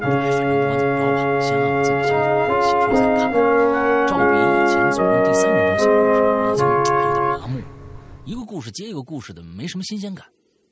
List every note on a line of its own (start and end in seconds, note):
0.00 2.46 C#3
0.00 2.08 C#4
0.00 3.32 G#4
0.00 3.70 F5
2.08 2.49 D#4
2.46 2.87 C#4
2.46 2.90 F4
2.91 3.31 C4
2.91 3.31 D#4
3.31 4.13 A#3
3.31 5.76 C#4
3.31 4.15 A#4
3.71 4.12 F#5
4.15 4.97 G#3
4.15 4.95 F4
4.15 4.97 F5
4.95 5.77 F#3
4.95 5.77 A#4
4.95 6.58 D#5
5.76 6.56 G#3
5.76 6.58 C4
5.76 7.42 G#4
6.56 7.38 C#3
6.56 7.40 F4
6.56 7.40 C#5